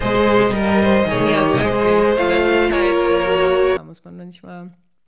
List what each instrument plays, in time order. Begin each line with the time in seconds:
0.00 cello G#3, viola G#4, violin C5 D#5
0.50 cello G3, viola A#4, violin A#4
0.82 violin C5
1.05 cello D#3, viola G#4, violin C#5
1.35 viola G4
1.62 cello G#3, viola G#4, violin C5
2.16 cello A3, viola F4, violin F5
2.69 cello A#3, violin A#4 C#5
3.25 viola F#4